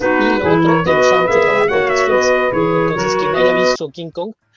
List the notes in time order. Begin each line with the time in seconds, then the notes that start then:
0.00 B3 D#4 F#4 B4
0.40 E3 E4 G#4
0.64 A#4 C#5
0.84 B3 F#4 B4 D#5
1.26 A#3 G#4 E5
1.48 G#3
1.67 A#3 F#4 C#5 F#5
1.89 E5
2.08 B3 B4 D#5
2.51 E3 G#4 C#5
2.94 F#3 F#4 A#4
3.34 B3 B4 D#5